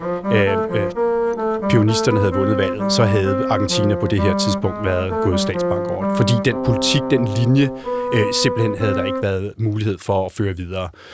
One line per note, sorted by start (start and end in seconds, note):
0.00 0.21 F3
0.22 0.45 G3
0.45 0.68 A3
0.69 0.92 F3
0.94 1.36 A#3
1.36 1.59 A3
1.60 1.84 G3
1.86 2.08 A3
2.08 2.30 B3
2.30 2.76 C4
2.78 3.23 G3
3.23 3.68 C4
3.68 4.14 F3
4.16 4.61 G3
4.61 5.07 G#3
5.09 5.30 A3
5.30 5.52 G3
5.52 5.98 F3
5.99 6.45 G3
6.49 7.83 C3
7.83 8.75 B3
8.79 9.23 C4